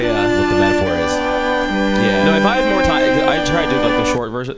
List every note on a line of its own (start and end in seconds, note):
0.00 0.85 D4
0.00 0.83 F4
0.00 1.68 D5
0.00 0.85 A5
0.85 1.69 B3
0.85 2.48 D4
0.85 4.18 G5
1.69 2.51 G3
1.69 2.51 B4
2.48 3.35 C4
2.48 3.32 D#4
2.48 3.34 C5
3.33 4.18 B3
3.33 4.16 D4
3.33 4.17 D5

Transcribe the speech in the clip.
Yeah. What the metaphor is. Yeah. No, if I had more time, I try to do like the short version.